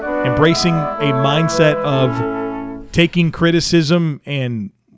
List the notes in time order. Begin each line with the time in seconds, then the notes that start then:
0.00 B3 D4 F#4 D5
0.45 G#3 B3 E4 E5
0.72 D5
0.96 A3 C#5
1.40 E3 B4
1.64 G#3
1.89 A2 C#4 A4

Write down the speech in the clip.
embracing a mindset of taking criticism and